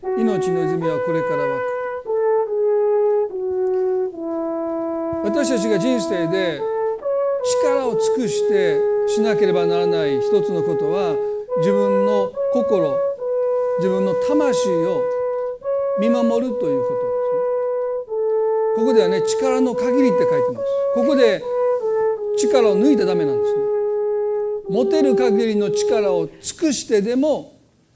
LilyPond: \new Staff \with { instrumentName = "horn" } { \time 4/4 \tempo 4 = 73 fis'4 b'4. a'8 gis'4 | fis'4 e'2. | a'8 cis''8 b'8 a'8 gis'2~ | gis'2 b'4 cis''4 |
b'2. cis''4 | b'2 a'2 | b'4 cis''4 b'8 a'8 gis'4~ | gis'2 g'4 gis'4 | }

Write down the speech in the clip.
命の泉はこれから湧く。私たちが人生で力を尽くしてしなければならない一つのことは自分の心自分の魂を見守るということですね。ここではね力の限りって書いてます。ここで力を抜いてダメなんですね。持てる限りの力を尽くしてでも